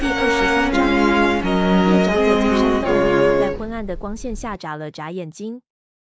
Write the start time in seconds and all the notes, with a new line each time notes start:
0.00 A#3 C#4 A#4 F#5
0.71 G#3 F4 F5
1.43 F#3 A#4 D#5
2.10 G#3 C4 G#4
2.50 F#4
2.82 C#3 G#3 F4 C#5